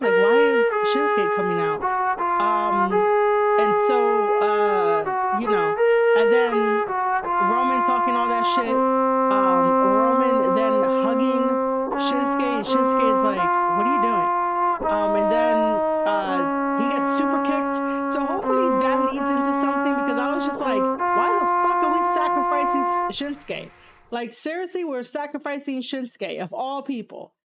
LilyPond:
\new Staff \with { instrumentName = "trombone" } { \time 4/4 \tempo 4 = 83 ais'4 gis'4. fis'8 f'4 | gis'2. fis'8 gis'8 | ais'4 gis'8 fis'8 f'2 | c'1~ |
c'8 cis'4 c'4 f'4.~ | f'8 dis'2 cis'4.~ | cis'4. c'4 cis'4.~ | cis'8 c'8 f'2. | }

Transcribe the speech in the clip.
Like why is Shinsuke coming out? Um and so uh you know and then Roman talking all that shit um Roman then hugging Shinsuke and Shinsuke is like what are you doing um, and then uh, he gets super kicked. So hopefully that leads into something because I was just like, why the fuck are we sacrificing Shinsuke? Like seriously, we're sacrificing Shinsuke of all people.